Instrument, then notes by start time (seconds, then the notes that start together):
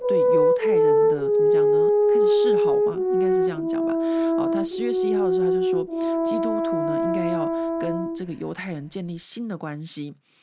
horn
0.00 B4
0.59 A4
1.17 G#4
2.93 F#4
3.52 E4
4.71 F#4
5.87 E4